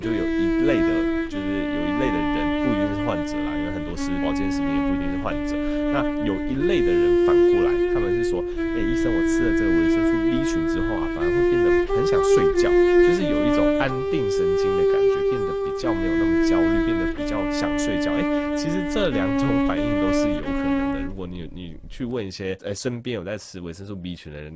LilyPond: \new Staff \with { instrumentName = "viola" } { \time 4/4 \tempo 4 = 91 e'2 d'2~ | d'2 cis'2 | d'2 f'2~ | f'4 e'2.~ |
e'4 f'4 g'4 f'4 | d'4 g'2. | e'2 d'2~ | d'4 cis'4 d'4 cis'4 | }